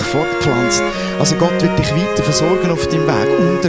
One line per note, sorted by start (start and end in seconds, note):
0.00 0.47 A#3
0.00 0.93 F4
0.00 1.39 C#5
0.00 0.91 F5
0.48 0.93 G#3
0.91 1.83 F#3
0.91 1.81 A#4
0.91 2.73 D#5
1.39 1.61 C5
1.61 1.84 A#4
1.81 2.74 G#3
1.81 2.27 G#4
1.81 2.74 C5
2.29 2.74 F#4
2.74 3.65 C#3
2.74 3.65 F4
2.74 3.65 G#4
2.74 3.65 C#5